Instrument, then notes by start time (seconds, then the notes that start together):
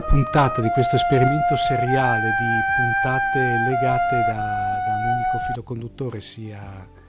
flute
0.00 D#5
0.62 F5
1.85 G5
3.71 F5
4.34 F#5